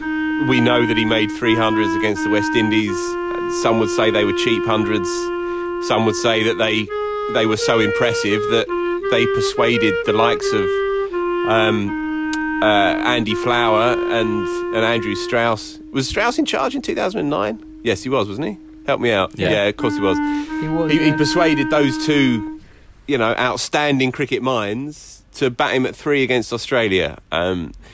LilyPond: \new Staff \with { instrumentName = "clarinet" } { \time 4/4 \tempo 4 = 85 dis'2 e'4 dis'4 | f'1~ | f'4.~ f'16 gis'4 ais'4 gis'16~ | gis'16 f'8 g'8. gis'16 ais'8 gis'8 g'4 f'16~ |
f'8. dis'2 f'4~ f'16~ | f'4.~ f'16 dis'2~ dis'16~ | dis'1 | d'4 dis'2. | }